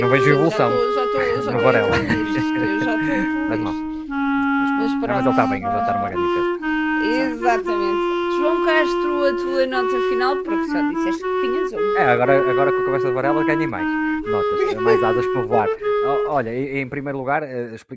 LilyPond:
\new Staff \with { instrumentName = "clarinet" } { \time 4/4 \tempo 4 = 118 g'4 gis'2 ais'4 | dis'1 | cis'2 c'4 ais4 | f'4 dis'4. f'16 fis'16 f'4~ |
f'2. fis'4~ | fis'8 e'8 d'8 e'8 fis'4 gis'4 | fis'2 e'4 dis'4 | gis'4 fis'4. gis'16 a'16 gis'4 | }